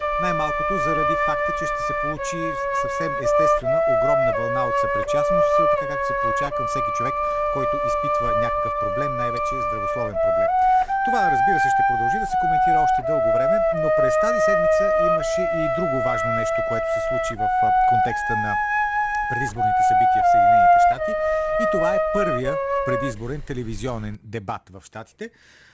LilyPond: \new Staff \with { instrumentName = "flute" } { \time 4/4 \tempo 4 = 83 d''2. cis''4~ | cis''8 d''8 e''4 cis''4 d''4 | cis''4 d''2.~ | d''2 e''8 fis''8 g''4~ |
g''4 fis''4 e''4 dis''4~ | dis''4 e''2. | fis''4 gis''2 fis''4 | f''4 dis''2 cis''4 | }